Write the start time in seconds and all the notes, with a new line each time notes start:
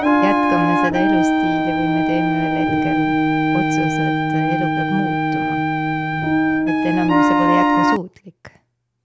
0.00 D4 F4 A#4 G#5
0.90 D#4 G5
2.68 D#3
6.22 D#4
6.66 G#5
7.08 D4 F4 A#5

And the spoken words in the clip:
jätkame seda elustiili või me teeme ühel hetkel otsuse, et elu peab muutuma et enam see pole jätkusuutlik.